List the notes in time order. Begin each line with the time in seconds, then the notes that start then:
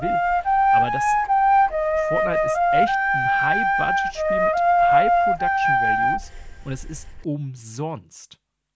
0.00 F5
0.44 G5
0.83 G#5
1.27 G5
1.70 D#5
2.54 F5
2.86 G5
4.15 D#5
4.52 F5
5.39 G5